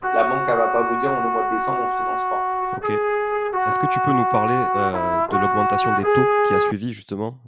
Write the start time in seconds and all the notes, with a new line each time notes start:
0.02 F#4
2.82 G#4
3.52 F#4
4.93 E4
5.31 F#4
6.02 G#4